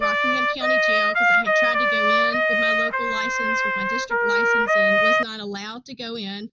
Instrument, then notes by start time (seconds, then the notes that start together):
trumpet
0.00 D5
0.60 D#5
1.15 F5
1.45 D#5
1.74 D5
2.31 D#5
2.92 C5
4.10 A#4
4.66 D#5